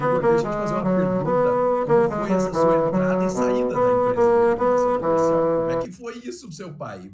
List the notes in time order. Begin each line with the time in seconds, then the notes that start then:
0.00 B3
0.22 A#3
0.43 G#3
0.83 F#3
1.23 B3
1.88 A#3
2.09 G#3
2.27 F#3
2.52 E3
2.91 F#3
3.33 B2
3.73 B3
4.15 A#3
4.57 B3
5.01 E3